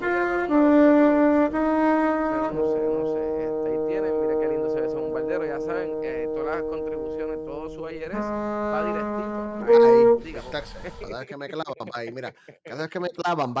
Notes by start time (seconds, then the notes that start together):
0.00 F4
0.48 D4
1.52 D#4
2.52 D#3
8.12 G#3
9.66 A#3